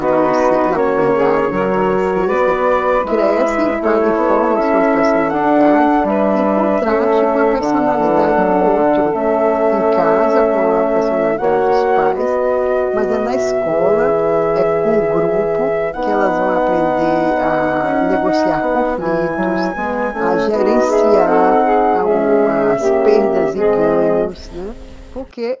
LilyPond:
<<
  \new Staff \with { instrumentName = "flute" } { \time 4/4 \tempo 4 = 79 b'4 cis''2 d''4 | e''4 cis''4 e''4 fis''4 | e''2 fis''2 | e''2. fis''4 |
dis''4. e''2~ e''8~ | e''4 fis''2.~ | fis''4 gis''2 dis''8 e''8 | fis''4 e''2 dis''4 | }
  \new Staff \with { instrumentName = "saxophone" } { \time 4/4 fis'4. gis'8 ais'4 b'4~ | b'4 a'2. | b'4 a'2.~ | a'2. cis''4 |
b'1~ | b'1~ | b'2. fis'8 gis'8 | a'8 gis'4. g'4 gis'4 | }
  \new Staff \with { instrumentName = "horn" } { \time 4/4 dis'4 cis'4 fis'2 | e'2. d'4~ | d'4 cis'4 d'2 | cis'2. fis'4~ |
fis'2 gis'2~ | gis'4 dis'2.~ | dis'4 e'4 b8 cis'8 dis'4~ | dis'4 gis4 ais4 c'4 | }
  \new Staff \with { instrumentName = "bassoon" } { \time 4/4 b4 ais4 fis4 b4 | gis4 a8 b8 cis'4 d'4 | g4 a4 d8 e8 fis8 d8 | a2. ais4 |
b4 b,4 e2~ | e4 b2~ b8 cis'8 | dis'8 b8 e8 fis8 gis8 a8 b4 | c'4 cis'4 cis4 gis4 | }
>>